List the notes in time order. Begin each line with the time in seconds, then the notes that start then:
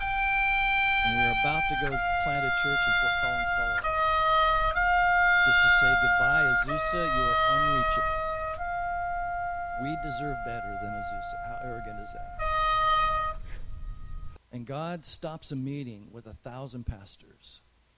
0.00 G5
1.91 F5
3.83 D#5
4.74 F5
6.68 D#5
8.57 F5
12.38 D#5